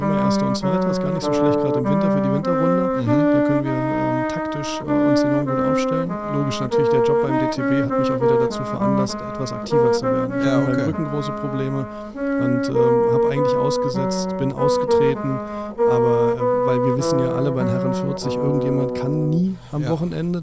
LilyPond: \new Staff \with { instrumentName = "bassoon" } { \time 4/4 \tempo 4 = 99 g4 fis4 d4 g4 | c'4 d'4 dis'2 | d'4 c'4 gis4 ais4 | dis'8 cis'8 c'8 ais8 gis8 g8 gis4 |
ais8 c'8 cis'4 gis2 | cis'4 ais4 b4 fis4 | b8 ais8 gis4 ais4 b4 | e4 fis4 b,2 | }